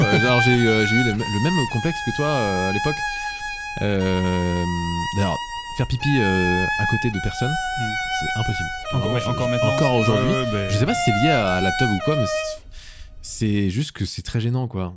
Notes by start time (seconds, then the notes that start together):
0.00 G5
0.57 F#5
1.19 A#5
1.69 G#5
3.99 A#5
5.99 G#5
7.13 F#5
8.84 D#5
10.87 F5
11.44 F#5
11.99 D#5